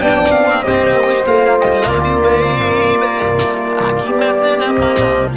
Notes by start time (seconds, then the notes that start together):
0.00 B3 D4 D5 G5
0.31 F5
0.62 C4 G4 C5 D#5
0.93 A#3
1.25 A3 F4 F5
1.59 D#5
1.88 A#3 A#4 D5
4.05 B3 G4 D5
4.66 C4 C5 D#5